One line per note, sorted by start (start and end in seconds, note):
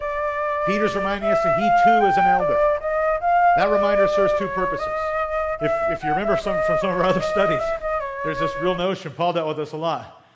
0.00 1.19 D5
1.20 1.59 E5
1.59 1.99 F5
2.00 2.39 G5
2.39 2.79 D5
2.80 3.20 D#5
3.20 3.59 F5
3.59 4.38 D5
4.38 4.78 C#5
4.78 5.58 D#5
5.58 5.98 E5
6.00 6.20 F#5
6.22 6.42 E5
6.43 6.81 D#5
6.81 7.19 C#5
7.19 7.59 D#5
7.59 7.79 E5
7.80 7.99 D#5
7.99 8.79 C#5